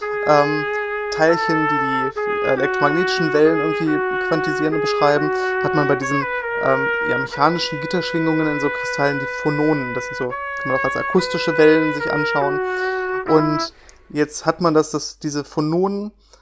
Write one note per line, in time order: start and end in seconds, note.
0.01 1.27 G#4
1.27 2.12 A4
2.16 2.56 G#4
2.56 3.42 F#4
3.43 3.86 G#4
3.86 4.71 F#4
4.71 5.14 G#4
5.15 6.01 F#4
6.01 6.21 C#5
6.21 6.42 B4
6.42 7.28 A#4
7.31 10.30 B4
10.30 11.15 C#5
11.17 11.99 B4
11.99 12.41 A#4
12.41 13.26 F#4
13.27 13.70 E4